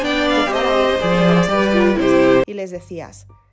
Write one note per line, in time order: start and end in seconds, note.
0.00 0.47 B3
0.00 0.47 D4
0.00 0.50 D5
0.00 0.28 G5
0.28 0.52 F5
0.47 0.96 C4
0.47 0.95 G4
0.47 1.47 C5
0.47 1.01 D#5
1.00 1.48 F3
1.00 1.47 G#4
1.00 1.97 D5
1.47 1.96 G3
1.47 1.71 G4
1.47 1.98 B4
1.72 1.94 F4
1.94 2.44 C3
1.94 2.43 E4
1.94 2.44 G4
1.94 2.44 C5